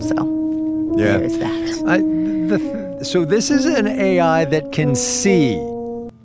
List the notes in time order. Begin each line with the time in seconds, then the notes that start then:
0.00 D#4
0.89 E4
1.75 D#4
2.62 C#4
3.50 C4
4.36 C#4
4.81 B3
5.24 A#3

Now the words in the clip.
So Yeah. there's that. I, the, so this is an AI that can see.